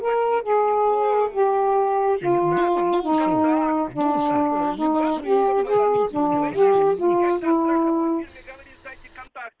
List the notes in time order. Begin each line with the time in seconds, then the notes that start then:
0.00 A#4
0.42 G#4
1.31 G4
2.19 F4
3.02 D#4
3.92 D4
4.75 D#4
5.23 G4
5.65 G#4
6.10 D4
6.53 G4
6.96 F4
7.39 E4